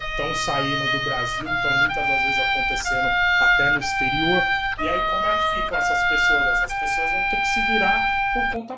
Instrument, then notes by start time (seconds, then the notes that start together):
oboe
0.00 D#5
1.45 F5
1.88 G5
2.84 F5
3.81 G5
4.77 D#5
5.71 F5
6.69 G5